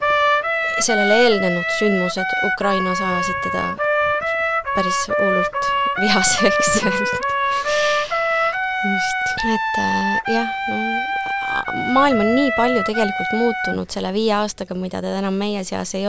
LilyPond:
\new Staff \with { instrumentName = "trumpet" } { \time 4/4 \tempo 4 = 139 d''4 e''4 fis''4 e''4~ | e''4 fis''4 cis''2~ | cis''8. d''4 e''4 cis''4 d''16~ | d''8. cis''4 fis''4 d''4 b'16~ |
b'8. cis''4 d''4 e''4 fis''16~ | fis''4.~ fis''16 a''2 g''16~ | g''2. fis''4 | e''2 fis''2 | }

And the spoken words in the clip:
sellele eelnenud sündmused Ukrainas ajasid teda päris hullult vihaseks just. et äh, jah, no maailm on nii palju tegelikult muutunud selle viie aastaga, mida ta enam meie seas ei